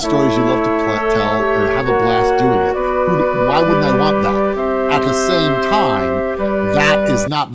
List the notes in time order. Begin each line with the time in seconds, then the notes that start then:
0.00 A3 E4 C#5 E5
0.92 A4
1.38 G4
1.82 A#3 F#4 F#5
2.73 B3 B4 D5
3.64 G3 G4
4.54 C4 C5 E5
6.37 G3 B4 D5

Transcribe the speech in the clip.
stories you love to pl- tell and have a blast doing it who why wouldn't i want that at the same time, that is not